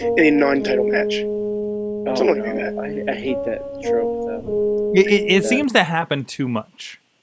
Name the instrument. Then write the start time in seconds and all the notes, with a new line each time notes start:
tuba
0.00 A#3
0.58 G#3
3.26 C#4
3.83 A#3
4.45 G#3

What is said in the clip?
in a non-title match. Oh, Something no. like that. I, I hate that trope though. It, it, it seems to happen too much,